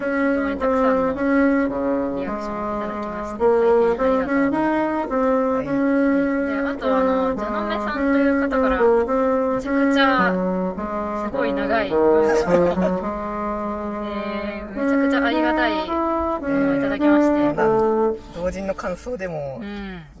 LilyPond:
\new Staff \with { instrumentName = "bassoon" } { \time 4/4 \tempo 4 = 106 cis'4 c'4 cis'4 cis4 | gis2 ais4 c'8 cis'8 | dis'4 c'4 cis'2 | c'4 gis4 cis'4 c'8 ais8 |
c'4 cis'4 fis4 gis4 | cis4 dis4 f8 fis8 gis4~ | gis2 cis'4 dis'4 | e'4 cis'4 d'4 a4 | }